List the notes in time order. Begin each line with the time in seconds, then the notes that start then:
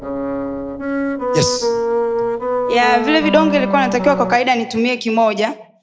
0.00 C#3
0.78 C#4
1.18 B3
1.60 A#3
2.39 B3
2.79 A3
3.20 G3
3.97 F#3